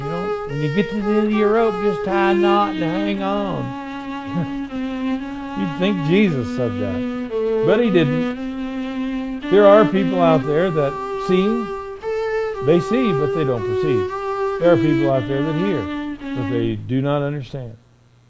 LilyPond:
\new Staff \with { instrumentName = "viola" } { \time 4/4 \tempo 4 = 115 gis'4 ais'4 gis'8 g'8 gis'4 | f'4 dis'4 cis'2~ | cis'4 c'4 cis'2 | b2 a4 b4 |
c'2 d'4 c'4 | g'2. a'4 | g'2 fis'4 g'4 | e'4 d'2 cis'4 | }